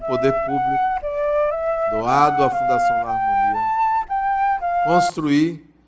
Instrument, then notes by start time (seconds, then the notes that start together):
flute
0.00 E5
0.48 F#5
1.02 D5
1.51 E5
2.03 F#5
2.52 F5
3.06 G5
3.53 A5
4.08 G5
4.60 F5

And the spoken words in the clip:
poder público, doado à Fundação La Harmonia, construir